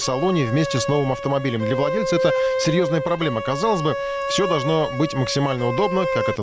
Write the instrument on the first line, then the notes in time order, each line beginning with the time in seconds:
violin
0.00 C#5
1.59 C5
3.19 C#5
5.58 C5